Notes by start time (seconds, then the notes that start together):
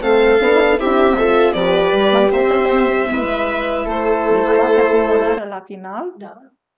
0.00 A3 C4 A4 F5
0.40 B3 D4
0.76 C4 E4 G4 E5
1.17 F4 A4
1.52 F3 G4 B4 D5
1.92 G3
2.31 C4 C5 E5
3.08 G#3 E4 B4
3.84 A3 A4 C5